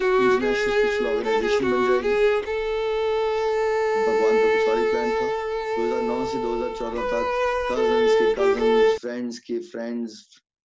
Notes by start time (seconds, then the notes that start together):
0.00 F#4
0.40 G#4
1.24 A4
1.41 G#4
1.62 F#4
2.02 G#4
2.45 A4
6.96 B4
7.75 A4
8.37 G4
8.59 A4